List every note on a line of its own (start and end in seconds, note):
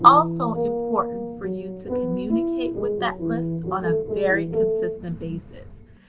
0.00 0.54 E3
0.54 1.42 A#3
1.42 1.86 F#3
1.89 2.29 B3
2.29 2.73 E4
2.76 2.97 G#3
2.97 3.18 F#3
3.18 3.63 E3
3.65 3.82 F#3
3.82 4.04 A3
4.08 4.29 G#3
4.29 4.51 E3
4.52 4.96 A3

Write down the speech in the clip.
also important for you to communicate with that list on a very consistent basis.